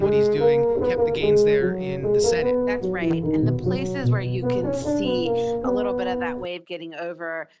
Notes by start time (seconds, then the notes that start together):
0.00 G#3
0.40 A#3
0.80 B3
0.97 A#3
1.21 G#3
1.61 F#3
2.02 G#3
2.23 A#3
2.42 B3
2.81 F#3
3.01 E3
3.23 D#3
3.42 B2
3.64 F#3
4.03 B2
4.42 B3
4.64 C#4
4.84 D4
5.04 B3
5.25 A#3
5.63 B3